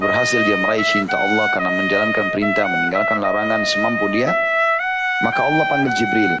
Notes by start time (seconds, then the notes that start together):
0.00 D#5
0.77 E5
1.08 F#5
1.58 D#5
2.41 E5
2.64 F#5
2.93 E5
3.22 D#5
4.26 E5
4.79 F#5
5.32 G5
5.86 F#5